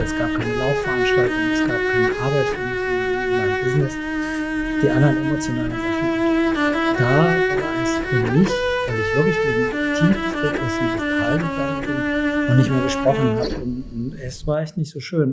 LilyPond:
\new Staff \with { instrumentName = "cello" } { \time 4/4 \tempo 4 = 142 dis'4 gis'4 fis'4 dis'4 | fis'4 gis'4 fis'2~ | fis'4 dis'2.~ | dis'4. e'2 d'8 |
e'8 fis'4. e'4 fis'8 g'16 a'16 | b'4 a'2 d'4 | e'8 d'8 e'4 d'4 cis'4 | d'2 cis'4 a4 | }